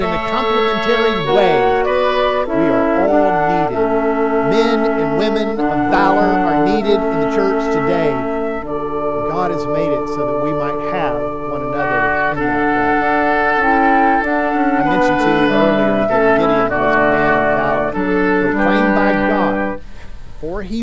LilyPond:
<<
  \new Staff \with { instrumentName = "flute" } { \time 4/4 \tempo 4 = 97 e''2 fis''4 d''4 | e''4 fis''4 e''2~ | e''4 fis''2 e''4~ | e''2 d''2~ |
d''1 | fis''2 g''4 fis''4~ | fis''4 e''2 d''4~ | d''4 a'4 b'2 | }
  \new Staff \with { instrumentName = "oboe" } { \time 4/4 cis''2. b'4 | a'1~ | a'1~ | a'1~ |
a'2. fis'4 | a'1 | b'2 a'8 e'8 fis'4~ | fis'4 a'4 g'2 | }
  \new Staff \with { instrumentName = "clarinet" } { \time 4/4 a'2 fis'2 | e'4 d'4 cis'2~ | cis'4 d'2 cis'4~ | cis'2 fis'2~ |
fis'1 | d'2 e'4 d'4~ | d'2 cis'4 a4~ | a4 d'2. | }
  \new Staff \with { instrumentName = "bassoon" } { \time 4/4 a2 ais4 b4 | cis'4 d'4 a2~ | a4 d8 e8 fis8 d8 a4~ | a2 d2~ |
d1~ | d4 d'4 cis'4 d'8 cis'8 | b8 a8 g4 a4 d4~ | d4 fis4 g2 | }
>>